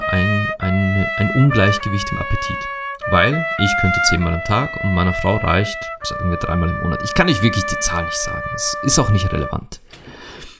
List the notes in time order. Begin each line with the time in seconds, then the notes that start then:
0.00 D#5
0.60 E5
1.49 D5
1.79 C#5
3.01 D5
3.31 E5
3.58 F5
4.20 E5
6.00 D5